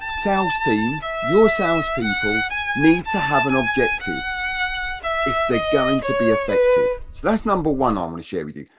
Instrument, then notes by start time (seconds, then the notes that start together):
violin
0.00 A5
1.01 E5
2.01 F#5
2.50 G#5
3.05 A5
3.49 G#5
4.00 F#5
5.03 E5
5.51 D#5
6.02 C#5
6.48 B4